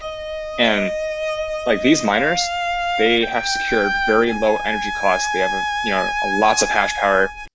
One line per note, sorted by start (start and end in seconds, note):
0.00 2.12 D#5
2.12 3.19 F5
3.21 4.26 G5
4.26 7.47 G#5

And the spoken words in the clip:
And like these miners, they have secured very low energy costs. They have you know lots of hash power.